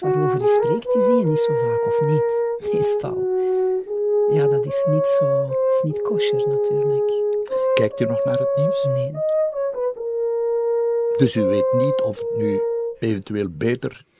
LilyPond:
\new Staff \with { instrumentName = "horn" } { \time 4/4 \tempo 4 = 148 fis'4 gis'8 ais'8 b'4 ais'4~ | ais'2~ ais'8 gis'4 fis'8~ | fis'4. gis'2 cis''8~ | cis''4. c''4 gis'4.~ |
gis'2~ gis'8 c''4 cis''8~ | cis''2~ cis''8 dis''4 cis''8 | b'8 ais'2.~ ais'8 | c''2 ais'2 | }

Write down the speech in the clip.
waarover hij spreekt, die zie je niet zo vaak, of niet, meestal. Ja, dat is niet zo, dat is niet kosher natuurlijk. Kijkt u nog naar het nieuws? Nee. Dus u weet niet of het nu eventueel beter